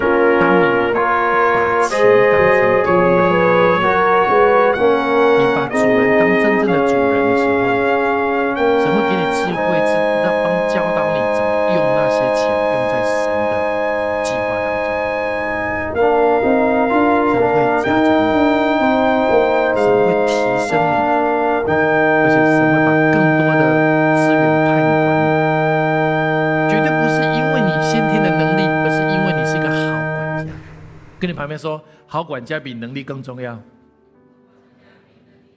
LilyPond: <<
  \new Staff \with { instrumentName = "trumpet" } { \time 4/4 \tempo 4 = 63 ais'4 cis''4 dis''4 cis''4~ | cis''4 fis''4 dis''4 f''4~ | f''4 g''4 gis''2~ | gis''1~ |
gis''8. f''2 g''4~ g''16~ | g''8. f''2 g''4~ g''16~ | g''1~ | g''1 | }
  \new Staff \with { instrumentName = "horn" } { \time 4/4 f'4 ais'4 c''4 cis''8 b'8 | ais'8 b'8 ais'4 gis'2~ | gis'4 ais'4 c''2~ | c''1~ |
c''8. ais'2. c''16~ | c''4.~ c''16 ais'2~ ais'16~ | ais'1~ | ais'1 | }
  \new Staff \with { instrumentName = "trombone" } { \time 4/4 cis'4 f'4 gis'2 | fis'4 cis'4 dis'4 cis'4~ | cis'2 dis'2~ | dis'1~ |
dis'8. d'8 dis'8 f'8 d'8 dis'4~ dis'16~ | dis'4.~ dis'16 d'4 dis'4~ dis'16~ | dis'1~ | dis'1 | }
  \new Staff \with { instrumentName = "tuba" } { \time 4/4 ais2 gis8 fis8 f4 | fis8 gis8 ais4 c'4 cis'4~ | cis'4 ais4 gis2~ | gis1~ |
gis8. ais8 c'8 d'8 ais8 dis'8 d'8 c'16~ | c'16 ais8 gis4 ais4 dis4~ dis16~ | dis1~ | dis1 | }
>>